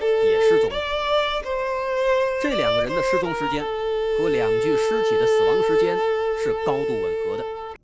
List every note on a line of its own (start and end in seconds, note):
0.00 0.70 A4
0.70 1.42 D5
1.44 2.50 C5
2.50 2.86 D5
2.88 3.23 C5
3.23 3.59 A#4
3.59 7.74 A4